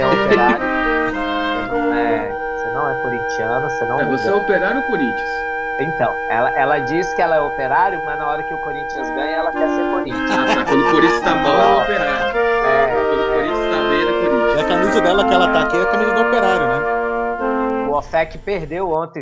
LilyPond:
<<
  \new Staff \with { instrumentName = "flute" } { \time 4/4 \tempo 4 = 107 d''4 dis''4 f''2 | g''1~ | g''1~ | g''1~ |
g''2 gis''4 ais''8 gis''8 | g''4 f''2 dis''4~ | dis''4 d''4 dis''4 f''8 dis''8 | d''2. c''4 | }
  \new Staff \with { instrumentName = "oboe" } { \time 4/4 ais'8 a'8 g'4 c''4 ais'4~ | ais'1~ | ais'1~ | ais'1~ |
ais'2 c''4 d''4 | dis''4. d''16 c''16 d''4 ais'4 | c''4. ais'8 a'8 g'8 f'4~ | f'1 | }
  \new Staff \with { instrumentName = "clarinet" } { \time 4/4 g'8 f'8 dis'2 d'4 | dis'1~ | dis'1~ | dis'1~ |
dis'4 f'4 dis'4 f'4 | dis'8 g'8 c''4 ais'8 gis'8 g'4 | f'2 dis'4 c'4 | ais2. c'4 | }
  \new Staff \with { instrumentName = "bassoon" } { \time 4/4 g4 c'8 ais8 gis4 ais4 | dis1~ | dis1~ | dis1 |
dis'4 d'4 c'4 ais4 | c'8 ais8 gis4 ais4 dis4 | a4 ais4 c'4 a4 | ais2. a4 | }
>>